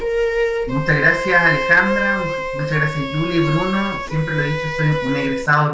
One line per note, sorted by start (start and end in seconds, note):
0.00 0.68 A#4
0.68 2.71 C5
2.71 4.08 C#5
4.09 5.46 B4